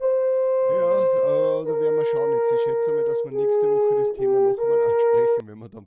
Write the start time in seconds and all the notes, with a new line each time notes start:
0.00 C5
1.65 A#4
3.31 G#4
4.17 G4
4.58 A#4